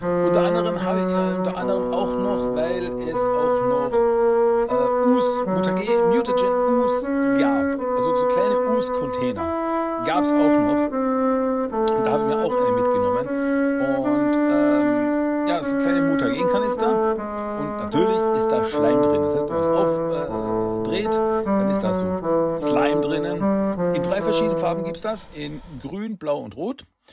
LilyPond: \new Staff \with { instrumentName = "bassoon" } { \time 4/4 \tempo 4 = 77 f4 fis4 b,2 | b4 ais4 b4 fis8 ais8 | b4 cis'4 b2 | e'4 d'4 c'4 a4 |
b4 cis'4 d'2 | cis'4 b8 a8 gis4 a4 | d4 e4 a,4 a8 g8 | fis8 e8 d4 g8 f8 e4 | }